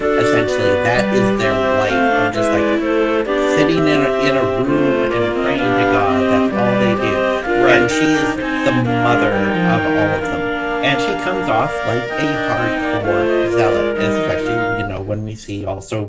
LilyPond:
<<
  \new Staff \with { instrumentName = "clarinet" } { \time 4/4 \tempo 4 = 129 d''2. e''4 | f''4 e''8 d''8 c''4 d''4 | e''2 c''4 d''8 dis''8 | f''4 dis''4 d''4 dis''4 |
f''4 g''4 gis''4 f''4 | g''2 f''2~ | f''2 g''2 | f''8 dis''8 d''4 dis''4 f''4 | }
  \new Staff \with { instrumentName = "clarinet" } { \time 4/4 a'4 b'2 c''4~ | c''4 b'4 a'4 g'4~ | g'2 f'2 | g'2 b'4 c''4 |
ais'2 c''4 ais'4~ | ais'1~ | ais'4 d''4 dis''4. d''8 | c''4 ais'2. | }
  \new Staff \with { instrumentName = "viola" } { \time 4/4 fis'2 g'2 | c'8 d'8 e'2 d'4 | c'2. ais8 c'8 | d'4 c'4 g'2 |
f'4 dis'8 d'8 dis'4 d'4 | dis'2 d'2~ | d'4 ais'2 dis'4 | f'2 dis'2 | }
  \new Staff \with { instrumentName = "cello" } { \time 4/4 d'4 b4 g4 c'4 | a4 gis4 a4 b4 | c'2 a4 ais4 | b4 c'4 g4 c'4 |
d'4 dis'4 c'4 ais8 gis8 | g8 f8 dis4 ais2~ | ais2 dis'8 d'8 c'8 ais8 | a4 ais8 gis8 g8 dis8 ais,4 | }
>>